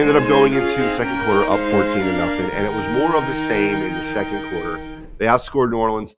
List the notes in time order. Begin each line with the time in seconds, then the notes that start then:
0.00 G#3 D#4 C5 G#5
0.51 C#4 F4 G#4 F5
0.76 C4 D#4
1.01 A#3 C#4 A#4 G5
1.27 D#4
1.50 G#3 C5 F5
1.98 A#3 D4 A#4
2.51 D#3 D#4 G5